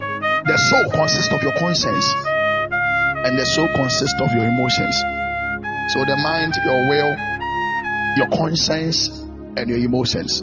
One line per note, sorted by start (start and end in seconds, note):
0.00 0.21 C#5
0.21 0.43 D#5
0.45 0.89 F5
0.90 1.80 D#5
1.80 2.24 C#5
2.24 2.68 D#5
2.70 3.14 F5
3.14 4.04 D#5
4.05 5.62 F5
5.62 6.50 G#5
6.50 7.16 G5
7.16 7.39 G#5
7.39 7.83 A#5
7.83 8.28 G#5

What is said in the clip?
The soul consists of your conscience. And the soul consists of your emotions. So the mind, your will, your conscience and your emotions.